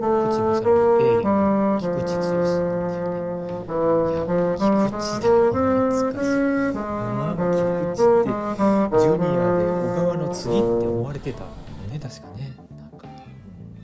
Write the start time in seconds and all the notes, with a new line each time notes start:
0.00 A3
0.63 A#3
1.22 G3
1.80 F3
3.67 E3
4.26 F3
4.58 G3
4.91 G#3
5.21 A#3
5.52 C4
6.14 C#4
6.73 G#3
7.37 F3
7.96 A#3
8.24 G#3
8.57 G3
8.90 D#3
9.17 F3
10.44 A#2